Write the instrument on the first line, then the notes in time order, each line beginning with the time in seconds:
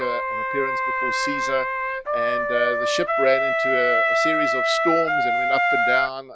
trumpet
0.00 C5
2.06 D5
3.06 E5
5.06 F5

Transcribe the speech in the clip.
a, an appearance before Caesar. And uh, the ship ran into a, a, series of storms and went up and down